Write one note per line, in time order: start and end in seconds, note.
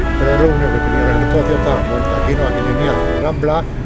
0.00 0.47 C#4
0.00 0.46 E4
0.00 0.46 E5
0.00 0.46 G#5
0.46 1.85 D4
0.46 1.39 D4
0.46 1.36 A4
0.46 1.38 F#5
1.36 1.85 G#3
1.36 1.82 B4
1.36 2.31 E5
1.86 2.30 A#3
1.86 2.31 C#4
1.86 2.32 C#5
2.30 3.22 B3
2.30 2.77 D4
2.30 2.76 F#4
2.30 3.22 D5
2.76 3.22 E4
2.76 3.22 G#4